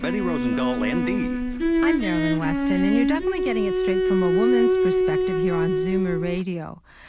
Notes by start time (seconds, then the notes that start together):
0.01 B3
1.60 E4
2.00 D#4
2.40 C#4
3.19 F#4